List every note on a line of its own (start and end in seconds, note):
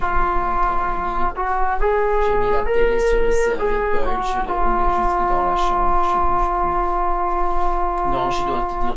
0.00 1.35 F4
1.36 1.80 F#4
1.80 2.65 G#4
2.65 3.55 A#4
3.58 4.03 G#4
4.05 4.47 F#4
4.47 8.95 F4